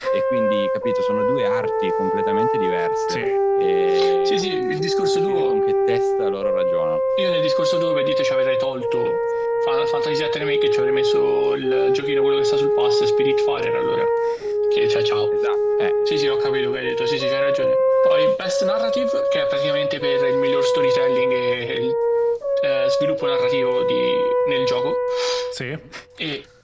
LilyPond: \new Staff \with { instrumentName = "horn" } { \time 4/4 \tempo 4 = 75 c''4 b'4 a'2 | g'4. fis'8 g'2 | c''2. ais'4~ | ais'4 gis'4. g'8 gis'4~ |
gis'4 ais'4 gis'2~ | gis'4 ais'8 cis''8 c''4 cis''4~ | cis''4 b'2 ais'4 | cis''4 b'2. | }